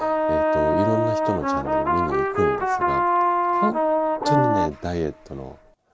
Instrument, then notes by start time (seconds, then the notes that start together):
trombone
0.00 D#4
1.41 C#4
1.65 D#4
1.86 F4
2.11 G4
2.35 G#4
2.60 F#4
2.80 F4
3.73 D#4
4.23 D4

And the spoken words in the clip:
えっと、いろんな人のチャンネル見に行くんですが、本当にね、ダイエットの